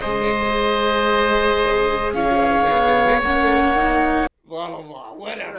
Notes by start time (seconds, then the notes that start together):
0.00 G#3 G#4 C5 D#5
2.13 C#4 C#5 F5
2.69 B3
3.21 A#3 C#4 F#5
3.76 D#4